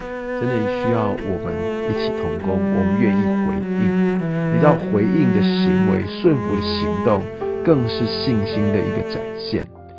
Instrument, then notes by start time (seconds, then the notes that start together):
cello
0.00 B3
1.19 A3
2.41 G3
3.61 F#3
4.19 E3
4.80 F#3
6.01 G#3
7.19 A3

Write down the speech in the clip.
真的需要我们一起同工，我们愿意回应。你知道回应的行为、顺服的行动，更是信心的一个展现。